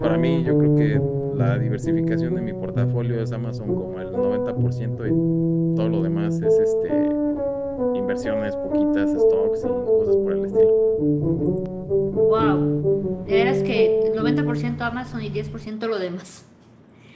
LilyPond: \new Staff \with { instrumentName = "tuba" } { \time 4/4 \tempo 4 = 131 e4 d4 cis4 b,4 | e4 fis4 b,2 | fis4 b4 b,4 e4~ | e2 a4 d'4 |
cis'4 b4 cis'4 d'4 | a4 b8 a8 g4 a4 | d8 e16 d16 fis4 g8 a8 d4 | g8 fis8 g4 a4 d4 | }